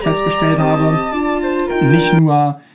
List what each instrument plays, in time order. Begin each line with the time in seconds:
0.00 tuba G3, viola G4, flute D5, violin A#5
0.57 tuba C4, flute D#5, violin A5
1.11 tuba D4, viola F4, flute D5
1.42 flute C5
1.67 tuba D#4, flute A#4, violin G5
1.94 tuba D4